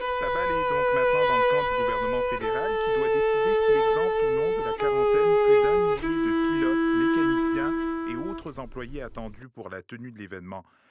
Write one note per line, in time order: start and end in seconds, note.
0.00 2.40 B4
2.41 4.77 A4
4.77 5.97 G#4
6.02 8.42 E4